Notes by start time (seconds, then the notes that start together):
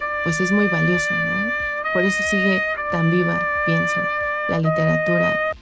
0.00 D5
1.83 D#5
2.77 D5
4.64 D#5